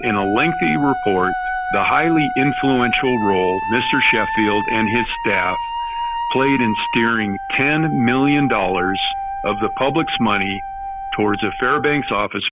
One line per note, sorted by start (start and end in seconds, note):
0.00 3.03 F#5
3.03 5.06 A5
5.09 7.11 A#5
7.11 12.20 G5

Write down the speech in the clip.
in a lengthy report the highly influential role Mr. Sheffield and his staff played in steering $10 million of the public's money towards a Fairbanks office